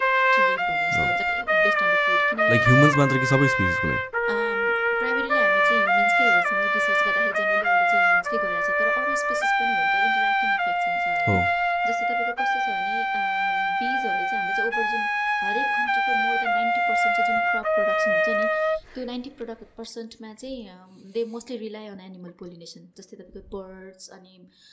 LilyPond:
\new Staff \with { instrumentName = "trumpet" } { \time 4/4 \tempo 4 = 102 c''4 f''4. dis''8 d''4 | dis''8 d''8 c''2 ais'4~ | ais'4 d''4 f''4 d''4~ | d''8 dis''8 f''4 d''2 |
g''2 f''2~ | f''4 g''2.~ | g''4 gis''2 g''4 | f''2 dis''2 | }